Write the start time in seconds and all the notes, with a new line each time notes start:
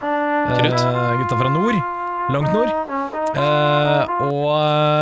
0.01 D4
0.71 E4
0.94 F4
2.41 D#4
2.87 C#4
3.12 D#4
3.36 F4
3.84 D#4
4.07 F4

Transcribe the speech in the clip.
Gutta fra nord. Langt nord. Og